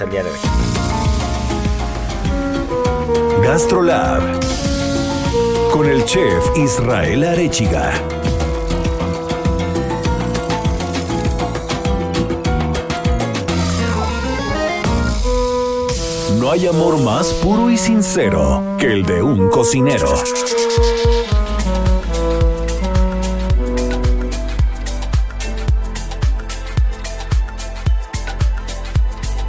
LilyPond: \new Staff \with { instrumentName = "bassoon" } { \time 4/4 \tempo 4 = 79 gis2. cis'8 b8 | ais4 c'4 cis'4 ais4 | b4 e2.~ | e1~ |
e2. gis4 | b4 e4 dis8 e8 fis4 | g4 gis8 ais8 b4 ais4 | gis8 fis8 e4 fis4 b,4 | }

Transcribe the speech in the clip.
el día de hoy. GastroLab. Con el chef Israel Arechiga. No hay amor más puro y sincero que el de un cocinero.